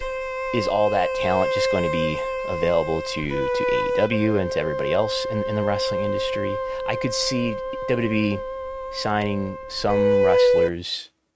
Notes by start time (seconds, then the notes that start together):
0.00 C5
3.29 B4
4.10 C5
9.88 B4